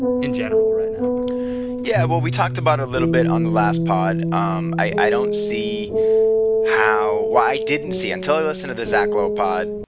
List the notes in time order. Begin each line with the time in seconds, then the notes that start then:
0.00 B3
0.49 A3
0.98 B3
1.94 B2
2.95 E3
4.89 G#3
5.92 A3
7.85 F#3
8.84 G#3